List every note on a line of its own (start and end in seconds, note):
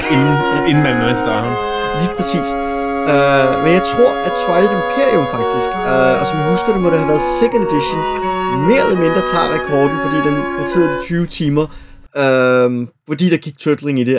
0.00 0.36 D#4
0.00 0.36 F#4
0.00 0.71 A#4
0.00 2.14 F#5
0.36 0.70 C#4
0.36 0.71 F4
0.70 1.42 C4
0.70 1.42 D#4
0.70 1.06 G#4
1.06 1.42 A#4
1.42 2.14 G#3
1.42 5.36 G#4
1.42 2.14 C5
2.15 4.27 C#4
2.15 7.83 C#5
2.15 5.35 F5
4.27 5.34 B3
5.35 5.70 A#3
5.35 5.72 F#4
5.35 6.78 F#5
5.72 6.43 F#3
5.72 6.06 G#4
6.06 6.77 A#4
6.43 6.79 A#3
6.79 7.14 C#4
6.79 7.51 F4
6.79 7.50 G#5
7.14 7.50 B3
7.50 7.86 A#3
7.50 10.34 F#4
7.50 8.90 A#5
7.83 8.21 G#3
7.83 8.19 B4
8.21 8.93 F#3
8.21 8.57 C#5
8.62 8.94 A#4
8.90 9.64 B3
8.90 9.65 D#5
8.90 11.05 G#5
9.64 11.07 C#4
9.64 10.70 C#5
10.34 11.06 F4
10.70 11.06 B4